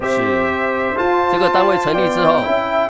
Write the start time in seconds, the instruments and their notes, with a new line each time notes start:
0.00 tuba C4, trombone G4, horn C5, trumpet E5
0.96 trombone F4, tuba F4, trumpet A5
1.92 tuba B3, horn D5, trumpet G5
2.42 tuba C#4, trombone E4, horn E5